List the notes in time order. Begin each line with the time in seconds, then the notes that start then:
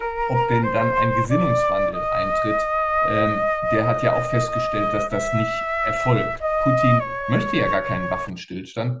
0.00 A#4
0.62 C5
1.29 D5
1.92 D#5
5.10 E5
6.40 D#5
6.99 C#5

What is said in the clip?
ob denn dann ein Gesinnungswandel eintritt, ähm, der hat ja auch festgestellt, dass das nicht erfolgt. Putin möchte ja gar keinen Waffenstillstand.